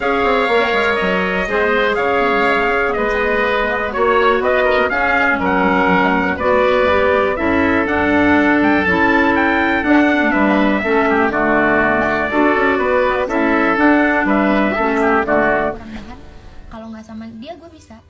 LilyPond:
<<
  \new Staff \with { instrumentName = "trumpet" } { \time 4/4 \tempo 4 = 122 f''2 dis''2 | f''2 dis''2 | cis''4 dis''4 f''4 fis''4~ | fis''4 d''2 e''4 |
fis''4. g''8 a''4 g''4 | fis''4 e''2 d''4~ | d''2. e''4 | fis''4 e''2 d''4 | }
  \new Staff \with { instrumentName = "oboe" } { \time 4/4 cis''2. c''4 | cis''2 b'2 | cis''4 b'8 ais'8 gis'4 ais'4~ | ais'4 b'2 a'4~ |
a'1~ | a'4 b'4 a'8 g'8 fis'4~ | fis'4 a'4 b'4 a'4~ | a'4 b'4 a'8 g'8 fis'4 | }
  \new Staff \with { instrumentName = "clarinet" } { \time 4/4 gis'4 ais'2 gis'4~ | gis'1 | fis'2 cis'2~ | cis'4 fis'4 g'4 e'4 |
d'2 e'2 | d'2 cis'4 a4~ | a4 fis'2 e'4 | d'2 cis'4 a4 | }
  \new Staff \with { instrumentName = "bassoon" } { \time 4/4 cis'8 c'8 ais8 gis8 fis4 gis4 | cis2 gis2 | ais4 b4 cis'4 fis4~ | fis4 b2 cis'4 |
d'2 cis'2 | d'4 g4 a4 d4~ | d4 d'8 cis'8 b4 cis'4 | d'4 g4 a4 d4 | }
>>